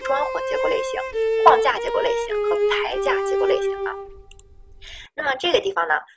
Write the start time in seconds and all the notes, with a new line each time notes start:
0.00 C5
1.12 A4
1.75 A#4
2.28 G#4
2.90 G4